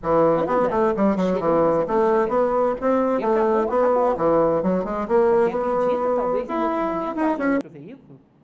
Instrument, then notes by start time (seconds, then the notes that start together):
bassoon
0.03 E3
0.46 B3
0.70 A3
0.96 G3
1.16 F#3
1.39 E3
1.87 A3
2.28 B3
2.80 C4
3.21 A3
3.69 B3
4.17 E3
4.63 F#3
4.84 G#3
5.08 A#3
5.50 B3
6.48 E4
7.15 D#4
7.37 C#4